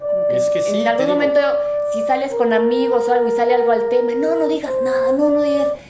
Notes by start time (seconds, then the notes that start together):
0.00 D5
2.30 A#4
4.65 C5
5.19 D5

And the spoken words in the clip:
Como que, en algún momento, si sales con amigos o algo y sale algo al tema, no, no digas nada, no, no digas,